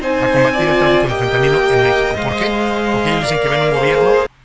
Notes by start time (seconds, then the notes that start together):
0.00 C4 D#4 C5 G#5
0.52 F4 D5
1.07 A#3 G4 D#5 G5
2.13 G#3 C5 F5
3.21 A#3 A#4 D5
3.74 G#4 C5